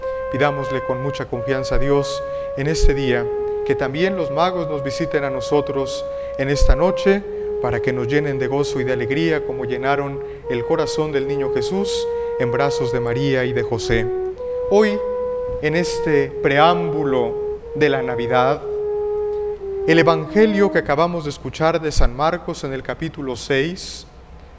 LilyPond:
\new Staff \with { instrumentName = "horn" } { \time 4/4 \tempo 4 = 92 c''2 cis''2 | gis'2 cis''2~ | cis''2 c''4 gis'4~ | gis'1 |
ais'4 gis'4 ais'2~ | ais'8 gis'8 fis'4 b'2 | ais'4 gis'2 ais'4~ | ais'8 gis'4. g'4 dis'4 | }